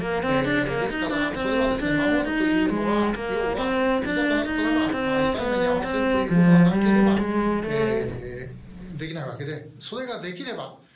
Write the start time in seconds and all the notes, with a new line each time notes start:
0.00 A#3
0.22 C4
0.45 D4
0.66 A#3
0.89 D#4
1.10 D4
1.35 C4
1.80 D4
2.24 D#4
2.69 G#3
3.15 A#3
3.57 C4
4.05 D4
4.45 D#4
4.92 C4
5.37 B3
5.83 C4
6.29 F3
6.72 G3
7.18 G#3
7.63 A3